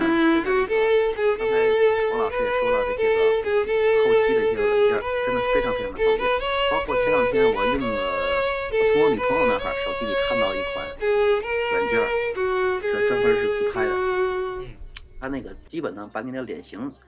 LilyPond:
\new Staff \with { instrumentName = "violin" } { \time 4/4 \tempo 4 = 131 e'4 fis'8 a'4 gis'8 a'4~ | a'4 b'4. a'4 gis'8 | a'2 gis'4 b'4~ | b'4 a'8 b'8 cis''4 b'4 |
a'8 b'8 cis''2 a'4 | b'4 cis''2. | gis'4 ais'2 fis'4 | gis'2 fis'2 | }